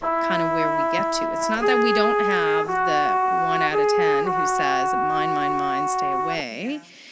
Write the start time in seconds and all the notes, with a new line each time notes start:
0.02 E4
1.60 G#4
2.67 F#4
3.72 G#4
4.25 F#4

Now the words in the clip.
kind of where we get to. It's not that we don't have the one out of ten who says mine mine mine stay away